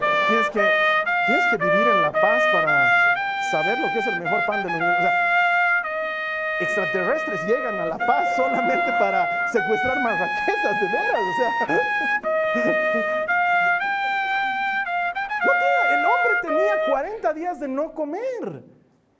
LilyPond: \new Staff \with { instrumentName = "trumpet" } { \time 4/4 \tempo 4 = 113 d''4 dis''4 f''4 d''4 | dis''4 f''4 g''2 | f''8 g''16 gis''16 f''2 dis''4~ | dis''2. f''4~ |
f''2 fis''4 gis''4~ | gis''4 ais''4 gis''4 dis''4~ | dis''4 f''4 g''2 | f''8 g''16 gis''16 f''2 dis''4 | }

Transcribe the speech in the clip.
tienes que, tienes que vivir en la paz para saber lo que es el mejor pan del universo. O sea, extraterrestres llegan a la paz solamente para secuestrar marraquetas, de veras. O sea, no tiene, el hombre tenía 40 días de no comer.